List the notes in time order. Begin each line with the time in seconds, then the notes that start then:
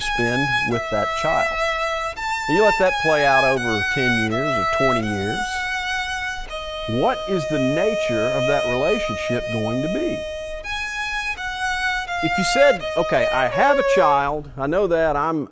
0.00 G#5
0.71 E5
2.16 A5
2.85 G#5
3.57 F#5
4.31 E5
5.02 F#5
6.49 D#5
10.63 G#5
11.37 F#5
12.07 F5
12.80 D#5
13.51 C#5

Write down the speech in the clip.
spend with that child. And you let that play out over 10 years or 20 years. What is the nature of that relationship going to be? If you said, okay, I have a child, I know that, I'm,